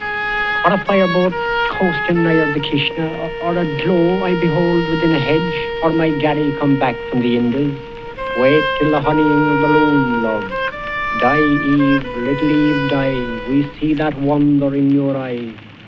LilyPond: \new Staff \with { instrumentName = "oboe" } { \time 4/4 \tempo 4 = 140 gis'2 cis''4 ais'4 | gis'4 a'4 ais'2~ | ais'1~ | ais'1~ |
ais'2. c''4~ | c''4 ais'2.~ | ais'8 c''8 d''2~ d''8 c''8 | b'1 | }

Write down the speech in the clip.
Or a fireboat coasting nigher the uh, Kishna, or, a glow I behold within a hedge, or my Gary come back from the Indies? Wait till the honeying of the loon, love. Die, Eve, little Eve, die. We see that wonder in your eye.